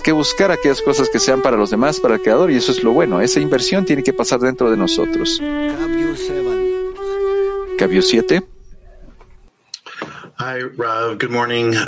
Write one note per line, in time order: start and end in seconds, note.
0.00 0.76 B4
0.76 1.15 A4
1.15 1.52 G4
1.52 4.59 F#4
4.63 5.38 E4
5.38 5.76 D4
5.76 6.15 E4
6.16 6.93 F#4
6.96 7.66 G4
7.66 8.43 F#4